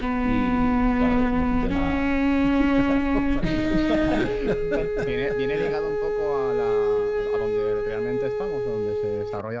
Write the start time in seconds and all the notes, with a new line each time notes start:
0.00 B3
1.69 C#4
3.44 D#4
4.24 G#4